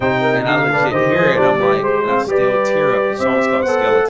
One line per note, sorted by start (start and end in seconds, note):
0.00 0.45 C3
0.00 0.69 D#4
0.00 0.21 C5
0.00 0.44 G5
0.21 0.44 A#4
0.45 0.90 D3
0.45 0.68 A4
0.45 0.90 F5
0.71 0.93 D4
0.71 0.90 B4
0.90 1.11 D#3
0.90 1.16 G4
0.90 1.58 C5
0.90 1.35 D#5
1.11 1.34 F3
1.17 1.36 G#4
1.35 1.80 G3
1.35 1.59 D4
1.35 1.80 D5
1.59 2.05 G4
1.59 1.81 B4
1.80 2.25 G#3
1.80 2.04 C5
1.80 2.28 C5
2.07 2.28 C4
2.07 2.28 F5
2.25 3.16 G3
2.25 3.64 G4
2.25 3.17 B4
2.25 3.19 D5
3.17 3.64 C4
3.17 4.07 C5
3.17 3.62 E5
3.62 3.86 B3
3.62 4.09 A4
3.62 4.07 F#5
3.88 4.09 A3